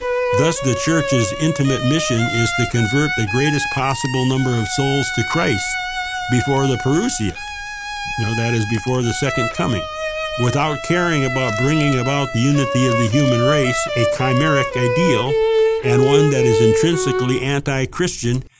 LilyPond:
\new Staff \with { instrumentName = "violin" } { \time 4/4 \tempo 4 = 110 b'4 cis''2 dis''4 | f''4 fis''4 gis''4 ais''4 | fis''1~ | fis''4. gis''2~ gis''8~ |
gis''8 fis''8 e''8 dis''2 e''8~ | e''2. cis''4 | d''4 e''8 d''8 cis''4 b'4 | a'4 gis'4 a'4 fis'4 | }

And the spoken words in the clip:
Thus, the church's intimate mission is to convert the greatest possible number of souls to Christ before the parousia. You know, that is before the second coming without caring about bringing about the unity of the human race, a chimeric ideal, and one that is intrinsically anti-Christian